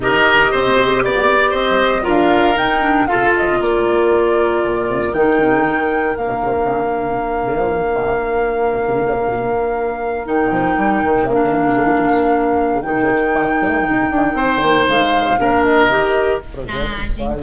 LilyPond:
<<
  \new Staff \with { instrumentName = "flute" } { \time 4/4 \tempo 4 = 117 dis''2 d''4 dis''4 | f''4 g''4 f''8 dis''8 d''4~ | d''2 g''2 | f''1~ |
f''1 | g''2 f''2~ | f''4 g''2.~ | g''4 f''4. dis''4. | }
  \new Staff \with { instrumentName = "oboe" } { \time 4/4 ais'4 c''4 d''4 c''4 | ais'2 a'4 ais'4~ | ais'1~ | ais'1~ |
ais'1~ | ais'1~ | ais'1 | c''2 ais'2 | }
  \new Staff \with { instrumentName = "clarinet" } { \time 4/4 g'1 | f'4 dis'8 d'8 f'2~ | f'2 dis'2 | d'1~ |
d'1 | dis'2 d'2~ | d'4 dis'2.~ | dis'2 d'4 g'4 | }
  \new Staff \with { instrumentName = "bassoon" } { \time 4/4 dis'4 c'4 b4 c'4 | d'4 dis'4 f'4 ais4~ | ais4 ais,4 dis2 | ais1~ |
ais1 | dis8 f8 g8 dis8 ais2~ | ais4 dis2 dis'8 d'8 | c'8 ais8 gis4 ais4 dis4 | }
>>